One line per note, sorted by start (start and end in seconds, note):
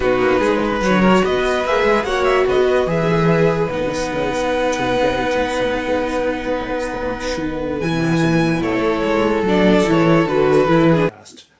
0.00 0.18 B3
0.00 0.82 D#4
0.00 0.38 F#4
0.00 0.79 B4
0.18 0.39 A#3
0.38 0.80 G#3
0.38 0.59 G#4
0.64 1.01 B4
0.80 1.21 F#3
0.80 1.65 F#4
0.80 1.25 C#5
1.01 1.21 A#4
1.23 1.64 B3
1.23 2.05 B4
1.23 1.66 D#5
1.64 1.83 A#3
1.64 2.06 G#4
1.64 2.03 E5
1.83 2.03 G#3
2.03 2.44 A#3
2.03 2.87 F#4
2.03 2.46 C#5
2.03 2.24 F#5
2.24 2.45 E5
2.45 2.86 B3
2.45 8.63 B4
2.45 2.89 D#5
2.86 3.68 E3
2.86 3.69 G#4
2.86 3.70 E5
3.69 7.80 B3
3.69 7.80 D#4
3.69 7.80 F#5
7.80 8.61 E3
7.80 9.46 E4
7.80 8.62 G#5
8.61 9.02 A3
8.61 10.89 A4
8.61 9.44 C#5
9.04 9.42 G#3
9.42 9.83 F#3
9.42 9.85 D4
9.48 9.89 D5
9.85 10.26 E3
9.85 10.26 E4
9.85 10.27 C#5
10.26 10.66 D3
10.26 10.67 F#4
10.26 11.09 B4
10.66 11.07 E3
10.66 10.96 E4
10.90 11.06 D4
10.90 11.09 G#4